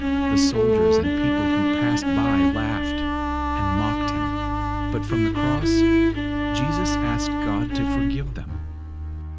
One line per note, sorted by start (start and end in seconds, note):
0.00 0.51 C#4
0.54 1.03 A3
1.03 2.02 D4
2.02 2.53 C#4
2.53 5.09 D4
5.09 5.34 E4
5.34 5.60 D4
5.62 6.14 E4
6.14 7.68 D4
7.69 8.21 C#4